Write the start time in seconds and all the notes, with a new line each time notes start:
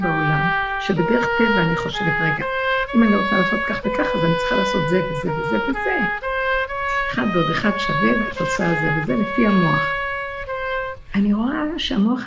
0.00 G4
0.96 A#4
1.93 G#4
2.40 C5
2.87 C#5
3.83 B4
5.26 A#4
5.73 G#4
6.22 C5
6.68 C#5
7.15 D#5
7.62 C#5
8.35 C5
8.59 G#4
9.08 C#5
10.47 C5